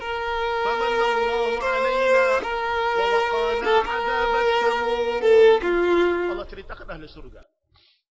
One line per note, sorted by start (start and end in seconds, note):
0.00 1.60 A#4
1.60 2.40 C5
2.43 3.63 A#4
3.64 3.84 A4
3.84 5.20 A#4
5.20 5.60 A4
5.62 6.42 F4